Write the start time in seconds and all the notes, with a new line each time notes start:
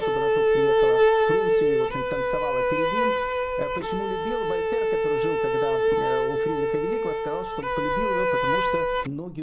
0.00 A4
1.90 B4
3.81 A4
7.62 B4